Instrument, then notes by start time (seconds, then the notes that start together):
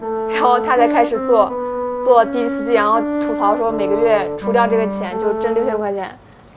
bassoon
0.00 A3
0.75 D4
1.12 C4
1.47 B3
2.17 C#4
2.91 D4
3.67 D3
4.40 G3
5.09 A3